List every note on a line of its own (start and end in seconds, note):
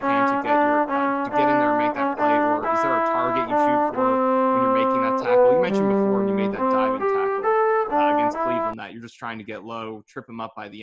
0.01 0.45 C#4
0.45 0.88 D4
0.88 1.31 C#4
1.31 1.95 D4
1.95 2.17 C#4
2.17 2.61 D4
2.64 3.49 E4
3.49 3.93 D4
3.94 5.24 C4
5.24 5.67 B3
5.67 6.54 G3
6.58 6.99 C4
6.99 7.43 G4
7.43 7.87 A4
7.90 8.33 D4
8.33 8.74 E4